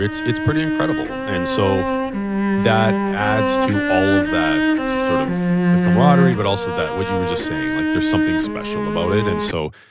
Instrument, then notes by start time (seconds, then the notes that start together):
cello
0.00 D#4
1.08 C4
2.12 G3
3.18 C4
3.72 D4
4.25 D#4
4.77 C4
5.27 F3
6.33 A#3
7.42 D#4
8.43 G#3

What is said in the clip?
It's it's pretty incredible, and so that adds to all of that sort of the camaraderie, but also that what you were just saying, like there's something special about it, and so